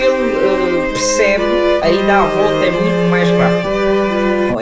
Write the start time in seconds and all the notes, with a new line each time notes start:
0.00 C4 D#4 G4 C5
0.89 G#3 C5
1.36 F4 B4 D5
1.82 G3 G4 C5 D#5
2.25 D#3
2.72 F3 G#4 D5
3.62 G3 G4 B4
4.09 F4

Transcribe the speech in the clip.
ele uh, percebe, aí dá a volta é muito mais rápido. Ou